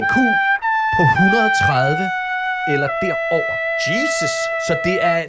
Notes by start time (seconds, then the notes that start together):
0.00 G5
0.61 A5
1.15 G5
1.74 F#5
2.86 E5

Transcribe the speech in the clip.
IQ på 130 eller derover. Jesus! Så det er,